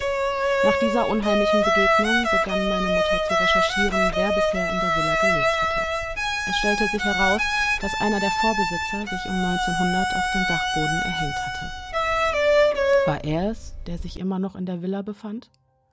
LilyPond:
\new Staff \with { instrumentName = "violin" } { \time 4/4 \tempo 4 = 146 cis''2. dis''4 | e''4 fis''8 e''8 dis''2 | e''4 fis''8 e''8 dis''4 e''4~ | e''2. gis''4~ |
gis''4 fis''4 gis''4 a''4~ | a''2 fis''2~ | fis''1~ | fis''4 e''4 d''4 cis''4 | }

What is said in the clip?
Nach dieser unheimlichen Begegnung begann meine Mutter zu recherchieren, wer bisher in der Villa gelebt hatte. Es stellte sich heraus, dass einer der Vorbesitzer sich um 1900 auf dem Dachboden erhängt hatte. War er es, der sich immer noch in der Villa befand?